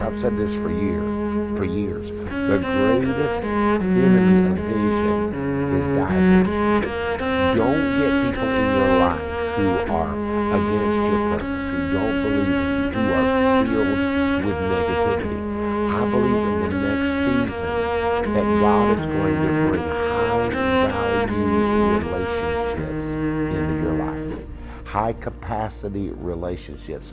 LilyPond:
\new Staff \with { instrumentName = "cello" } { \time 4/4 \tempo 4 = 79 gis2. cis'8 c'8 | ais8 gis8 fis4 gis4 cis4 | fis8 gis8 ais8 c'8 cis'4 c'4 | ais4 gis2 cis'4~ |
cis'4 c'4 cis'4 ais4 | gis2 cis'4 ais4 | gis4 dis4 ais4 c'8 ais8 | gis4 ais4 dis2 | }